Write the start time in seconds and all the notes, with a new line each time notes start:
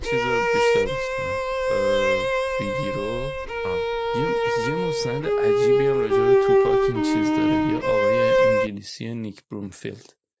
0.04 A#4
0.86 C5
3.48 A#4
5.24 G#4
6.09 G4
6.94 D#4
7.81 C5